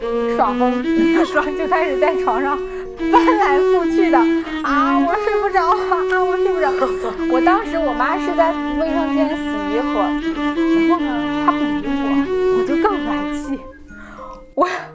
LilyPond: \new Staff \with { instrumentName = "viola" } { \time 4/4 \tempo 4 = 142 ais4 b4 e'4 fis'4~ | fis'2. e'4 | fis'4 e'4. dis'8 cis'4 | gis'4 fis'2.~ |
fis'4 e'4 d'2~ | d'4 cis'4 d'2~ | d'16 e'16 d'8 e'4 d'2 | cis'4 fis'4 e'8 d'4. | }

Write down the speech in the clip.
耍疯，耍就开始在床上翻来覆去的啊！我睡不着啊！我睡不着。我当时我妈是在卫生间洗衣服，然后呢，她不理我，我就更来气。我